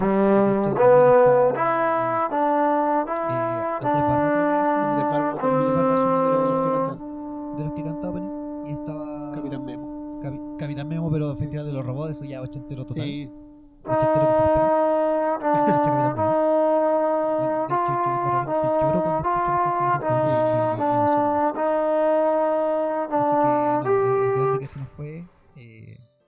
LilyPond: \new Staff \with { instrumentName = "trombone" } { \time 4/4 \tempo 4 = 78 g4 b4 e'4 d'4 | e'4 d'2 c'4~ | c'4 d'2.~ | d'1~ |
d'2 dis'2 | d'4 dis'2 f'4 | dis'4 f'4 dis'4 d'4 | dis'2 d'4 g'4 | }